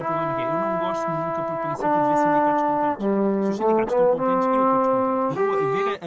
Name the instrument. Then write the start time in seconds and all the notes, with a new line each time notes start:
trombone
0.00 E4
1.81 D4
2.99 G3
3.57 A3
3.88 B3
4.17 C4
5.35 G4